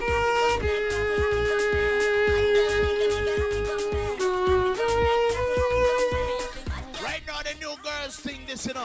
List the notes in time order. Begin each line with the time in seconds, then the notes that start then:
0.00 A#4
0.61 G#4
4.18 F#4
4.76 A#4
5.34 B4